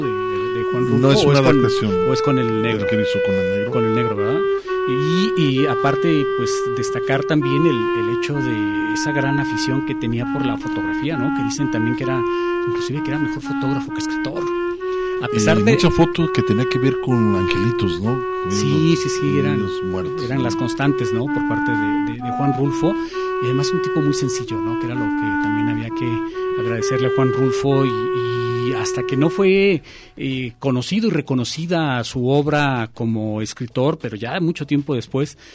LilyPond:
\new Staff \with { instrumentName = "clarinet" } { \time 4/4 \tempo 4 = 65 fis'4. g'8 a'4 b'4 | a'8 g'8 fis'4 g'2 | f'4 dis'2 cis'8 dis'8 | cis'8 dis'8 f'4 dis'8 cis'8 dis'8 f'8 |
fis'8 gis'8 f'8 fis'4 f'4 fis'8~ | fis'2 e'8 fis'8 d'4 | b8 e'8 fis'4. e'8 d'4 | e'8 fis'8 g'4 fis'2 | }